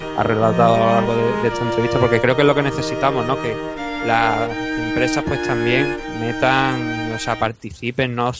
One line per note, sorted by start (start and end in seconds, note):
0.00 0.38 D#3
0.00 1.48 G4
0.00 7.50 A#4
0.00 1.50 D#5
0.40 0.73 F3
0.73 1.09 G3
1.09 1.46 G#3
1.48 2.23 A#3
1.48 2.23 F4
1.48 2.25 D5
2.26 3.76 D#3
2.26 3.75 G4
2.26 3.76 D#5
3.75 4.50 A#3
3.75 4.50 D4
3.75 4.48 F5
4.48 5.24 D#4
4.48 5.25 D#4
4.48 5.23 G5
5.24 6.00 D4
5.24 5.99 F4
5.24 5.97 G#5
5.97 7.49 D#4
5.97 7.50 D#4
5.97 7.47 G5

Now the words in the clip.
relatado a lo largo de, esta entrevista, porque creo que es lo que necesitamos, ¿no? Que las empresas pues también metan, o sea, participen ¿no?